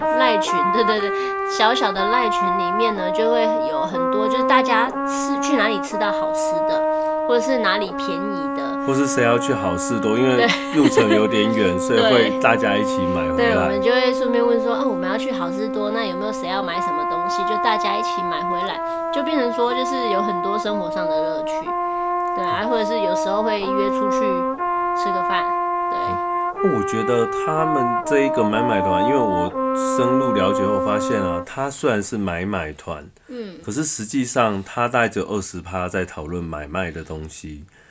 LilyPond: \new Staff \with { instrumentName = "trombone" } { \time 4/4 \tempo 4 = 61 dis'8 f'8 g'4 f'4 dis'4 | c'4 cis'4 dis'2 | cis'2. c'4~ | c'1~ |
c'4 f'2 e'4 | f'4 dis'4 f'4 dis'4 | c'4 f'2 g'4 | f'8 dis'8 d'4 c'2 | }